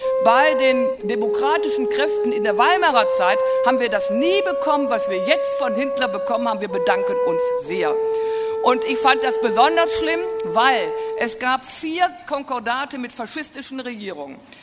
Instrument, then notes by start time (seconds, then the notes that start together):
horn
0.00 C5
0.99 G#4
2.89 C5
3.85 C#5
6.68 B4
7.64 A4